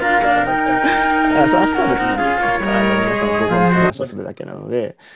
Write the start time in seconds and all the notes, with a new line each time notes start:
0.00 D4 F4 A#4 F5
0.21 A#3 D4
0.42 D#4 G5
1.30 A#5
1.73 A#3 C#4 F#5
1.97 C4 D#4
2.15 C#4 F4 G#4 F5
2.37 A#3 C#5
2.59 G3 A#4 D#5
3.04 G#3 G#4
3.48 F3 C5 F5
3.71 F#4 D#5